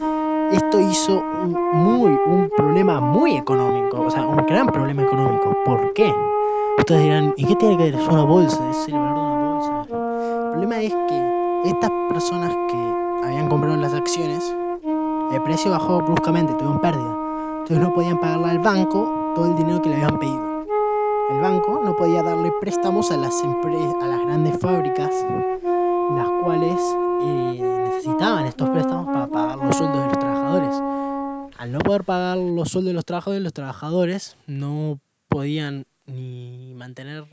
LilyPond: \new Staff \with { instrumentName = "saxophone" } { \time 4/4 \tempo 4 = 61 dis'4. f'8 g'8 gis'8 d'8 g'8 | dis'4 g'4 gis'4 g'8 f'8 | dis'4 d'4 ais4 f'4~ | f'2. dis'4~ |
dis'2 f'4 dis'4~ | dis'4 gis'2 f'4~ | f'4 fis'4 f'2 | fis'8 dis'8 c'8 cis'16 dis'16 cis'2 | }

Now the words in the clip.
Esto hizo un, muy, un problema muy económico, o sea, un gran problema económico. ¿Por qué? Ustedes dirán, ¿y qué tiene que ver? Es una bolsa, es el valor de una bolsa. El problema es que estas personas que habían comprado las acciones, el precio bajó bruscamente, tuvieron pérdida. Entonces no podían pagarle al banco todo el dinero que le habían pedido el banco no podía darle préstamos a las, a las grandes fábricas, las cuales eh, necesitaban estos préstamos para pagar los sueldos de los trabajadores. Al no poder pagar los sueldos de los trabajadores, los trabajadores no podían ni mantener